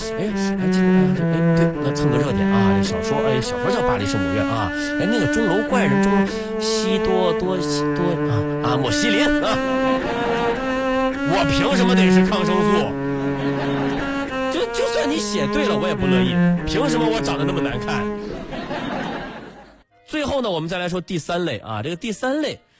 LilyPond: \new Staff \with { instrumentName = "cello" } { \time 4/4 \tempo 4 = 105 a8 g8 fis4 e4 d4 | g4 a4 b4 cis'4 | d'2 g4 a4~ | a4 d2~ d8 d'8~ |
d'8 c'4 ais4 c'4 cis'8~ | cis'8 fis4 gis4 cis4.~ | cis8 cis'8 c'8 ais4 gis4. | fis8 f8 dis4 cis4 gis4 | }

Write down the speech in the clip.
哎呀，哎，今天哎呀，这哎对，那蹭个热点啊！这小说，哎，小说叫《巴黎圣母院》啊！哎，那个钟楼怪人钟西多多西多啊，阿莫西林啊！我凭什么得是抗生素？就就算你写对了，我也不乐意。凭什么我长得那么难看？最后呢，我们再来说第三类啊，这个第三类，